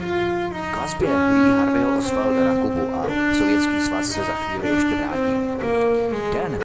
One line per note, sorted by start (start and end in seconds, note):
0.00 0.51 F4
0.51 1.02 D#4
1.04 2.02 C#4
2.02 3.04 C4
3.08 4.10 D4
4.10 4.61 D#4
4.61 5.09 D4
5.09 5.60 C4
5.61 6.12 A#3
6.12 6.62 G#3